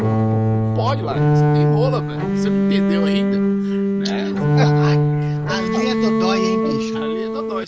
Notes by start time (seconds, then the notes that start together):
0.00 A2
1.14 D3
2.20 G3
4.39 D3
5.48 A3